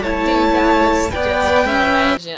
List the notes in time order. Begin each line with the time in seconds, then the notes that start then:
0.00 A3 E4 C#5 A5
1.09 B4 D5 G5
1.15 B3
1.65 C#4 E5